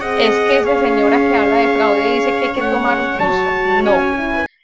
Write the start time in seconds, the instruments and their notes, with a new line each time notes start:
0.00 double bass C4, horn G#4, viola D#5, trumpet F#5
0.63 double bass C#4, viola C#5, trumpet F5
2.55 double bass A3, horn C#4, trumpet F#5
2.86 double bass G#3
3.19 double bass F#3, horn F#4, trumpet A5
3.82 double bass C#4, trumpet G#5
4.17 horn E4
4.33 viola B4